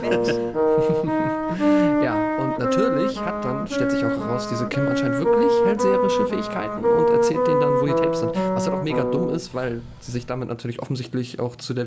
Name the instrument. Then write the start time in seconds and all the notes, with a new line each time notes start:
bassoon
0.00 A#2
0.53 D#3
1.04 D#4
1.58 D4
2.08 D#4
2.61 C4
3.14 G#3
3.69 C#4
4.18 G#3
4.71 C#4
5.23 A#3
5.76 B3
6.28 G#3
6.81 A#3
7.33 B3
7.85 E3
8.33 F#3
8.87 B2